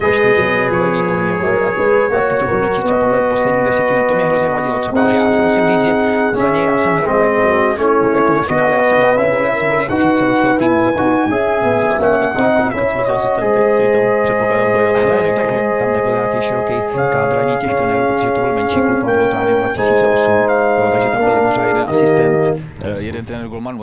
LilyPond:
<<
  \new Staff \with { instrumentName = "trumpet" } { \time 4/4 \tempo 4 = 85 dis''4 cis''2. | dis''2. fis''4~ | fis''4 e''4 dis''4 cis''4 | dis''4 e''4 fis''4 gis''4~ |
gis''4 fis''4 e''8 dis''4.~ | dis''1 | f''2. g''4 | gis''4 f''2 dis''4 | }
  \new Staff \with { instrumentName = "horn" } { \time 4/4 b'2 ais'8 b'8 cis''8 ais'8 | b'2. gis'4~ | gis'2~ gis'8 fis'8 e'4 | b'4. ais'8 b'2 |
e''4. dis''8 cis''4 c''4~ | c''1 | cis''4 gis'2 ais'4 | c''2 ais'8 gis'8 g'4 | }
  \new Staff \with { instrumentName = "trombone" } { \time 4/4 gis'2. fis'4~ | fis'2. dis'4~ | dis'4 cis'4 c'4 cis'4 | fis'4 e'4 fis'4 e'8 fis'8 |
gis'4 cis'8 dis'8 e'8 fis'8 gis'4~ | gis'1~ | gis'4 cis'2. | dis'2 d'4 ais4 | }
  \new Staff \with { instrumentName = "tuba" } { \time 4/4 gis8 fis8 f4 fis8 gis8 ais8 fis8 | b2. c'4~ | c'4 cis'4 gis4 a4 | b4 cis'4 dis'4 e'8 dis'8 |
cis'8 b8 ais8 c'8 cis'4 gis4~ | gis1 | cis4 cis'4. c'8 ais4 | gis2 ais4 dis4 | }
>>